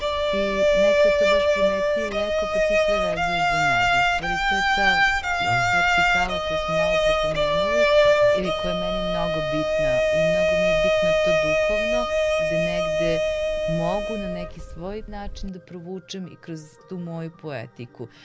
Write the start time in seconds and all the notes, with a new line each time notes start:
0.00 D5
2.11 D#5
3.15 F5
4.22 G5
5.22 F5
6.28 D#5
7.35 D5
8.44 D#5